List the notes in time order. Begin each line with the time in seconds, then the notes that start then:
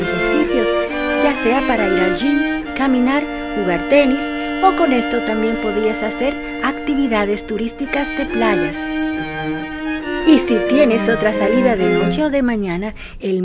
0.00 A3 F4 C5 F5
0.46 A#3 A#4 D5
0.88 B3 D4 D5 G5
1.32 C4 D#4 C5 G#5
1.57 G5
1.76 D4 F4 F5
1.99 A#4
2.18 D#4 G5
2.63 A#3 D4 F5
7.83 D#4 G5
8.28 D4 F4 G#5
8.70 D#4 G5
9.19 D#3
9.59 D#4
9.84 G#5
10.01 D4 F4 A#5
10.23 C4
10.45 A#3 D5
10.69 G#3
10.89 G3 D#4 D#5
11.12 D#3
11.30 G#3 C5
11.53 G3
11.75 G#3 C4 G#4 F5
11.96 F3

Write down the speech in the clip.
ejercicios, ya sea para ir al gym, caminar, jugar tenis o con esto también podrías hacer actividades turísticas de playas. Y si tienes otra salida de noche o de mañana, el